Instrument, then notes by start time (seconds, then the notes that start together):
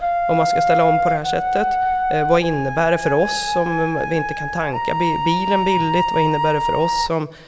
flute
0.00 F5
1.21 F#5
2.40 G#5
4.72 A#5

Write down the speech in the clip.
om man ska ställa om på det här sättet. Eh, vad innebär det för oss om vi inte kan tanka bilen billigt? Vad innebär det för oss om,